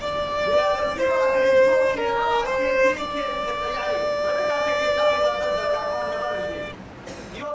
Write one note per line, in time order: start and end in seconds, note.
0.00 0.98 D5
0.98 1.96 C5
1.96 2.45 A#4
2.45 2.95 C5
2.97 6.72 D5